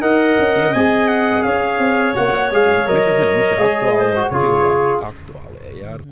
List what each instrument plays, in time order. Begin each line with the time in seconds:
0.00 tuba D#4, trombone A#4, clarinet D#5, trumpet F#5
0.38 tuba C#4
0.73 tuba C4, trombone G#4, trumpet G#5
1.07 trumpet F#5
1.42 tuba C#4, clarinet C#5, trumpet F5
1.78 tuba C4
2.14 tuba A#3, trombone F#4, trumpet F#5
2.51 tuba G#3, trombone G#4, trumpet F5
2.86 tuba F#3, trombone A#4, trumpet D#5
3.57 tuba G#3, trombone G#4
3.96 clarinet C5
4.15 trombone F#4
4.29 tuba C#3, trombone F4, clarinet G#4, trumpet C#5